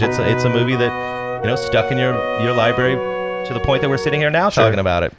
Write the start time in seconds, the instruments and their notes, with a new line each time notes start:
0.00 tuba B2, trombone D#4, horn F#4, trumpet B4
0.69 tuba B3, trombone F#4, horn B4, trumpet D#5
1.39 tuba A#3, horn C#5, trumpet F#5
2.10 tuba B3, trumpet D#5
2.45 horn B4
2.80 tuba F#3, trumpet C#5
3.56 horn A#4